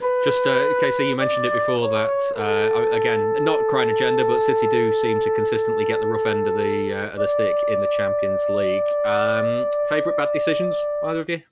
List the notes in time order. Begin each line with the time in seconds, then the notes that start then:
0.01 B4
1.19 D5
1.81 C#5
2.35 A4
7.16 D5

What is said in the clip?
Just, uh, Casey, you mentioned it before that uh, again, not crying agenda, but City do seem to consistently get the rough end of the uh, of the stick in the Champions League. Um, favorite bad decisions, either of you?